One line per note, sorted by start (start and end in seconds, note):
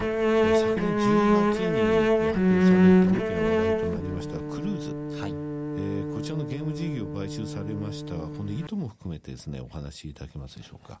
0.00 0.76 A3
0.79 1.55 G#3
1.55 2.34 A3
2.35 3.14 F#3
3.18 3.96 A3
3.96 8.67 D3